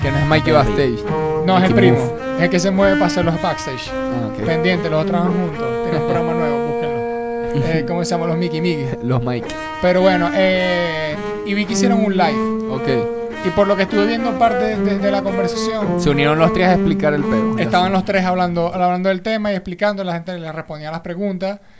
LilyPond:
\new Staff \with { instrumentName = "double bass" } { \time 4/4 \tempo 4 = 108 dis'4 gis4 dis4 ais4 | c'4 d'4 dis'4 c'4 | ais8 gis8 g8 gis8 ais2~ | ais1~ |
ais4 dis'4 d'4 dis'4 | gis4 g4 a4 ais4 | dis'4 d'8 c'8 b8 g8 c'8 ais8 | a8 f8 ais8 a8 g4 a4 | }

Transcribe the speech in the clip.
Que no es Mikey. Backstage. no, es el primo. Move. Es el que se mueve para hacer los backstage. Ah, ok. Pendiente, los dos trabajan juntos. Tienen un programa nuevo, búsquenlo. Eh, ¿Cómo se llaman los Mickey Mickey? Los Mikeys. Pero bueno, eh, y vi que hicieron un live. Ok. Y por lo que estuve viendo parte de, de la conversación, Se unieron los tres a explicar el. Ya estaban sé. los tres hablando, hablando del tema y explicando, la gente les respondía a las preguntas.